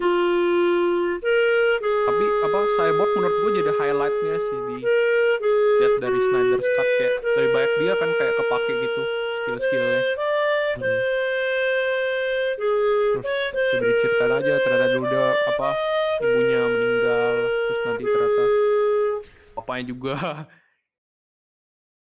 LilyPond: \new Staff \with { instrumentName = "clarinet" } { \time 4/4 \tempo 4 = 100 f'2 ais'4 gis'4~ | gis'1 | ais'4 gis'4 fis'4 b'4 | ais'1 |
c''4 d''4 c''2~ | c''4 gis'4 cis''8 c''8 ais'4 | c''4 d''4 dis''4 ais'4~ | ais'2 gis'2 | }